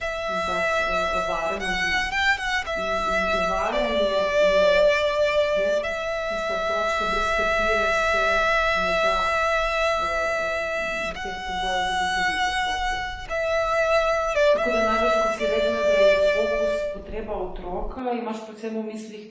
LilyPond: \new Staff \with { instrumentName = "violin" } { \time 4/4 \tempo 4 = 113 e''2. fis''4 | g''8 fis''8 e''2 d''4~ | d''2. e''4~ | e''1~ |
e''1~ | e''4 fis''2.~ | fis''4 e''2 d''8 e''8~ | e''4 d''2. | }